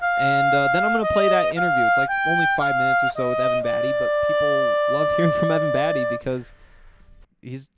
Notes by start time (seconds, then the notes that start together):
0.00 F5
1.00 D#5
1.55 F5
2.07 G5
2.59 F5
3.14 D#5
3.62 D5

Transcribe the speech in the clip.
And uh, then I'm going to play that interview. It's like only five minutes or so with Evan Battey, but people love hearing from Evan Battey because he's